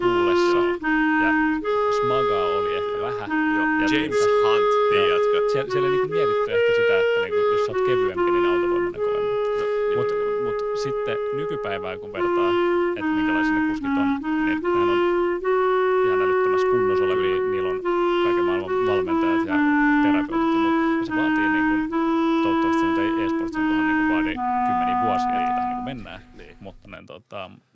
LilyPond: \new Staff \with { instrumentName = "clarinet" } { \time 4/4 \tempo 4 = 74 f'4 dis'4 gis'2 | dis'4 gis'2 fis'8 gis'8 | ais'4 gis'8 fis'8 f'4 gis'4~ | gis'2. f'4 |
dis'4 cis'8 dis'8 f'4 fis'4~ | fis'2 f'4 fis'8 e'8 | d'4 e'4 dis'4 e'4~ | e'4 dis'4 b2 | }